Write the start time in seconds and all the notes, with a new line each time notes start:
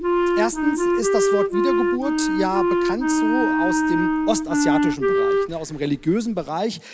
0.00 F4
0.52 D#4
0.76 F4
1.00 G4
1.49 F4
1.98 D#4
2.51 F4
2.97 D#4
4.45 D4
4.98 G4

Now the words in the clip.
Erstens ist das Wort Wiedergeburt ja bekannt so aus dem ostasiatischen Bereich, ne, aus dem religiösen Bereich.